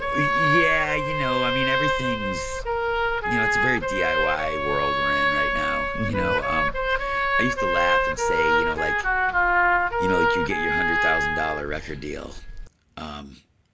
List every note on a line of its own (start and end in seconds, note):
0.00 0.87 C#5
0.87 2.62 C5
2.65 3.22 A#4
3.22 3.80 G#4
3.81 4.37 C5
4.37 6.12 C#5
6.13 6.41 B4
6.41 6.70 C#5
6.74 6.98 C5
6.98 7.56 C#5
7.56 8.14 C5
8.17 8.75 A#4
8.76 9.03 G#4
9.03 9.32 F#4
9.32 9.90 F4
9.90 10.49 A#4
10.49 11.66 G#4